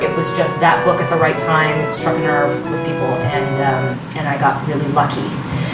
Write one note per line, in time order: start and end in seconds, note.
0.00 0.65 F#3
0.00 1.30 F#4
0.00 0.67 A#4
0.00 0.64 C#5
0.66 1.32 B3
0.66 1.32 B4
0.66 1.31 D5
1.31 1.98 C#4
1.31 1.98 E4
1.31 1.97 A4
1.31 1.96 E5
1.96 2.62 B3
1.96 2.63 D#4
1.96 2.63 F#4
1.96 2.62 F#5
2.62 3.94 E4
2.62 3.29 E4
2.62 3.29 B4
2.62 3.30 G#5
3.29 3.95 G3
3.29 3.95 C#5
3.29 3.95 F#5